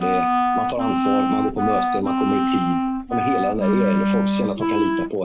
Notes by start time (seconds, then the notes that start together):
0.00 B3
0.76 C4
1.53 B3
2.02 C4
3.08 B3
3.55 G3
4.57 E4